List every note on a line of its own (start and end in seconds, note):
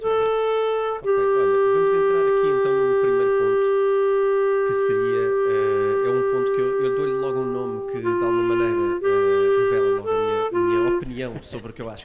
0.00 1.00 A4
1.04 8.02 G4
8.02 9.00 F4
9.00 10.00 G4
10.02 10.51 A4
10.51 11.01 F4